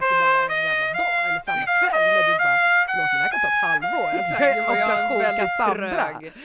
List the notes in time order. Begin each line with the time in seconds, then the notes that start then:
0.01 C5
0.48 D#5
0.94 F5
1.46 G5
1.66 F5
1.92 D#5
2.39 F5
2.87 F#5
3.31 G#5
3.81 F5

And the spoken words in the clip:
efter bara en jävla dag eller samma kväll när du bara förlåt men det här kan ta ett halvår. Alltså, Exakt, jag, operation Cassandra.